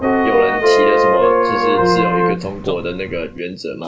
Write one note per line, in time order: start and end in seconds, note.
0.00 0.29 C4
0.00 0.62 F#4
0.00 0.30 A4
0.00 1.19 D#5
0.30 0.60 A#3
0.30 0.60 A#4
0.60 1.18 A3
0.60 2.38 F4
0.60 1.50 C5
1.18 1.77 A#3
1.18 1.76 C#5
1.50 2.08 A#4
1.76 2.38 F3
1.76 2.35 C5
2.09 2.38 A4